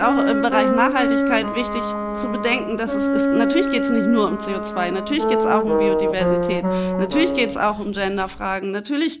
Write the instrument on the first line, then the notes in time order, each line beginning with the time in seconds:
bassoon
0.00 C#4
0.50 C4
0.93 C#4
1.41 G#3
2.86 C#4
4.24 G#3
5.17 A3
5.66 D#3
6.18 F3
6.61 F#3
7.09 C#3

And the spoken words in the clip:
auch im Bereich Nachhaltigkeit wichtig, zu bedenken, dass es ist, natürlich geht es nicht nur um CO2, natürlich geht es auch um Biodiversität, natürlich geht es auch um Genderfragen, natürlich